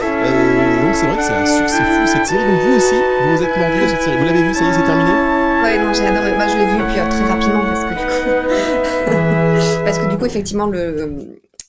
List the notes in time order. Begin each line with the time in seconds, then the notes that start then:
0.00 C#4 E4 A4 E5
1.13 D4 F#5
1.71 E4 G5
2.27 D#4 F#4 B4 A5
3.41 E4 G#5
4.54 C#4 C#5 A5
5.66 B3 G#4 G#5
6.77 A3 C#5 F#5
7.93 B3 D#4 B4
8.50 E5
9.06 E3 G#4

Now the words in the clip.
Euh, donc, c'est vrai que c'est un succès fou, cette série. Donc, vous aussi, vous vous êtes mordu à cette série. Vous l'avez vu, ça y est, c'est terminé? Ouais, non, j'ai adoré. Bah, je l'ai vu puis très rapidement parce que du coup, parce que du coup, effectivement, le euh,